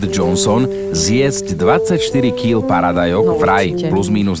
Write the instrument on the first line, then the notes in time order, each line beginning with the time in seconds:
tuba
0.03 G3
1.57 A3
2.11 B3
2.60 C4
3.15 A3
3.69 F3